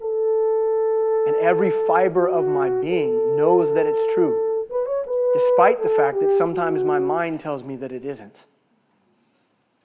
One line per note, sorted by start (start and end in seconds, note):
0.00 2.15 A4
2.15 2.87 F#4
2.88 4.69 A4
4.69 4.85 B4
4.85 5.03 C#5
5.06 5.78 B4
5.78 6.11 A4
6.11 6.47 G4
6.50 7.22 F#4